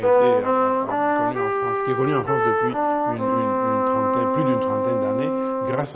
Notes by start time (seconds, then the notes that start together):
0.01 B3
0.42 C4
0.90 D4
1.35 G4
2.26 A4
2.72 D4
3.17 C4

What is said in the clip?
a été connu en France, qui est connu en France depuis plus d'une trentaine d'années, grâce